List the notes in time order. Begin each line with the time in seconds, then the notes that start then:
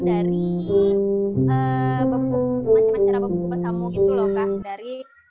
0.00 F3
0.67 G3
1.35 C3
1.97 C4
2.30 B3
2.65 A3
2.96 G3
3.28 F3
3.95 G3